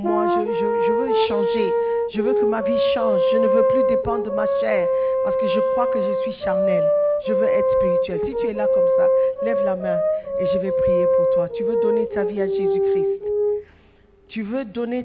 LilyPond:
\new Staff \with { instrumentName = "horn" } { \time 4/4 \tempo 4 = 141 f'4 ais'4. a'8 ais'4~ | ais'4 gis'4 cis''4 c''4~ | c''4. gis'8 cis''4 c''4~ | c''2. d''4~ |
d''4 c''2 gis'8 ais'8 | c''2 cis''4 dis''4 | cis''4 c''2 ais'4~ | ais'8 gis'8 g'2 gis'4 | }